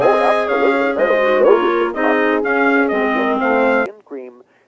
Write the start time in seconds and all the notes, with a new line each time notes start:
0.00 C4 G#4 D#5 G#5
0.46 C#4 C#5 F5
0.97 G#3 C5 D#5
1.22 F#4
1.43 A#3 F4 A#4 C#5
1.93 C4 D#4 G#4 D#5
2.41 C#4 F5
2.88 G#3 C4 D#5
3.15 A#4
3.39 A3 C5 F5